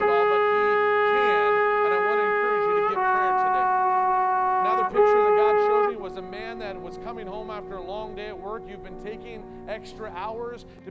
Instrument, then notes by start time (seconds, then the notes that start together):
trombone
0.00 G#4
2.94 F#4
4.94 G#4
5.91 F#4